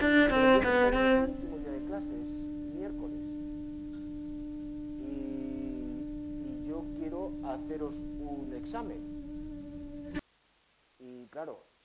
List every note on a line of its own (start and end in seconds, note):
0.00 0.30 D4
0.30 0.62 C4
0.63 0.93 B3
0.93 1.24 C4
1.24 10.18 D4